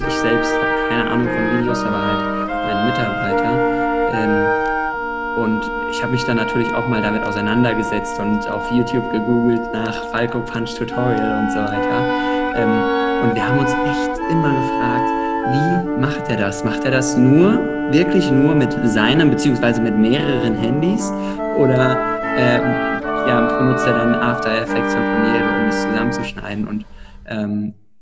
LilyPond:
<<
  \new Staff \with { instrumentName = "flute" } { \time 4/4 \tempo 4 = 73 ais'2 dis''4 f''4~ | f''4 g''4 f''2~ | f''1~ | f''4~ f''16 fis''2~ fis''8.~ |
fis''4~ fis''16 a''4. g''8 fis''8.~ | fis''1~ | fis''2 e''2 | d''2 ais'2 | }
  \new Staff \with { instrumentName = "oboe" } { \time 4/4 g'4. gis'8 ais'4 c''4 | ais'1~ | ais'1~ | ais'2~ ais'16 b'4 cis''8.~ |
cis''16 b'4 a'2~ a'8.~ | a'1~ | a'2~ a'8 e'8 a'8 g'8 | fis'2 g'2 | }
  \new Staff \with { instrumentName = "clarinet" } { \time 4/4 dis'1 | d'4 dis'4 d'2~ | d'1~ | d'4~ d'16 cis'4 d'4 cis'8.~ |
cis'16 d'4 e'2 d'8.~ | d'1~ | d'2. cis'4 | a2 d'2 | }
  \new Staff \with { instrumentName = "bassoon" } { \time 4/4 dis4. f8 g4 gis4 | ais4 dis4 ais2~ | ais1~ | ais2~ ais16 b4 ais8.~ |
ais16 b4 cis'2 d'8.~ | d'4~ d'16 d2~ d8.~ | d8 e8 fis8 g8 a4 a,4 | d2 g2 | }
>>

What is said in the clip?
Ich selbst habe keine Ahnung von Videos, aber halt meine Mitarbeiter. Ähm, und ich habe mich dann natürlich auch mal damit auseinandergesetzt und auf YouTube gegoogelt nach Falco Punch Tutorial und so weiter. Ähm, und wir haben uns echt immer gefragt, wie macht er das? Macht er das nur, wirklich nur mit seinem, beziehungsweise mit mehreren Handys? Oder äh, ja, benutzt er dann After Effects und Premiere, um das zusammenzuschneiden? Und ähm,